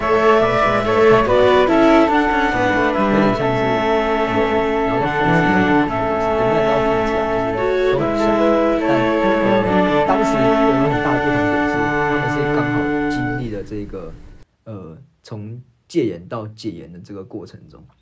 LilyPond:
<<
  \new Staff \with { instrumentName = "clarinet" } { \time 4/4 \tempo 4 = 143 e''2. d''4 | e''4 fis''2 e''4~ | e''1 | fis''2 e''2~ |
e''2 cis''4 e''4~ | e''4 cis''2 d''4 | e''2 fis''2~ | fis''1 | }
  \new Staff \with { instrumentName = "flute" } { \time 4/4 cis''4 d''4 cis''4 b'4 | a'2 b'2 | a'1~ | a'1~ |
a'2. b'8 a'8 | b'4 a'2.~ | a'1~ | a'1 | }
  \new Staff \with { instrumentName = "viola" } { \time 4/4 a'4 b'4 a'4 fis'4 | e'4 d'2. | cis'1 | d'2 cis'2~ |
cis'2 fis'4 e'4~ | e'2. d'4 | cis'2 d'2~ | d'1 | }
  \new Staff \with { instrumentName = "cello" } { \time 4/4 a4. gis8 a4 b4 | cis'4 d'8 cis'8 b8 a8 g4 | a1 | d8 e8 fis8 d8 a2~ |
a2. gis4~ | gis4 a4 g16 a16 g8 fis8 d8 | a2 d'2 | d1 | }
>>